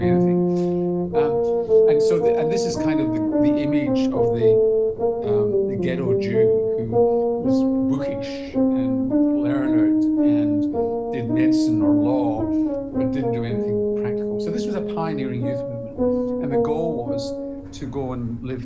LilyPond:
\new Staff \with { instrumentName = "tuba" } { \time 4/4 \tempo 4 = 109 f2 ais4 a4 | ais4 dis'4 d'4 c'8 ais8 | a4 ais8 gis8 g8 f8 g8 a8~ | a8 ais4 c'4 cis'4 c'8~ |
c'8 d'4 dis'4 d'4 ais8~ | ais8 dis'4 d'4 dis'8 cis'8 c'8 | ais8 gis2.~ gis8 | cis'4 b4 ais4 cis'4 | }